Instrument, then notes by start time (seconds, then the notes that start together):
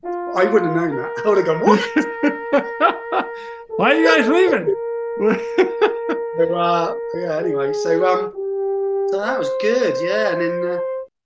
horn
0.03 F4
0.90 A#4
3.69 A4
4.62 A#4
7.37 G#4
8.33 G4
9.21 C5